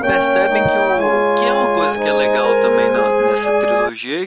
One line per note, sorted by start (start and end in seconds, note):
0.00 0.96 A#3
0.00 0.49 C#4
0.00 1.94 C#5
0.00 0.99 G5
0.49 0.98 D#4
0.96 3.86 G#3
0.96 1.95 F4
0.96 3.89 G#5
1.95 2.43 D#4
1.95 3.42 C5
2.43 2.91 A#4
2.93 3.89 G#4
3.42 3.89 D5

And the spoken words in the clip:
percebem que o. que é uma coisa que é legal também no, nessa trilogia,